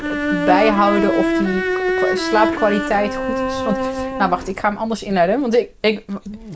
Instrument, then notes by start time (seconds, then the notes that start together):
cello
0.00 D4
0.74 E4
1.44 F#4
2.17 E4
2.55 D4
2.94 C4